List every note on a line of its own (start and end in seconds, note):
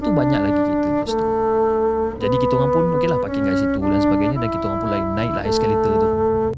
0.00 1.06 D4
1.06 2.15 A3
2.19 3.25 B3
3.25 3.80 C#4
3.80 4.34 D4
4.34 5.42 E4
5.42 6.52 A3